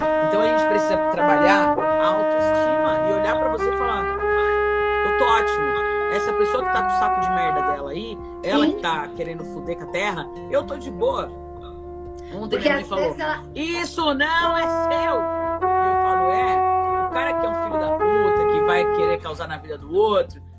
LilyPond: \new Staff \with { instrumentName = "trombone" } { \time 4/4 \tempo 4 = 100 dis'2 d'4 dis'4~ | dis'2 g'4 gis'4~ | gis'2. fis'4~ | fis'4 f'2.~ |
f'1~ | f'1 | e'2 fis'2~ | fis'8 e'4 dis'8 gis'2 | }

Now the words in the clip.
Então a gente precisa trabalhar a autoestima e olhar para você e falar: eu tô ótimo. Essa pessoa que tá com o saco de merda dela aí, ela Sim. que tá querendo fuder com a terra, eu tô de boa. Ontem Porque minha mãe falou: ela... Isso não é seu! E eu falo: É, o cara que é um filho da puta, que vai querer causar na vida do outro,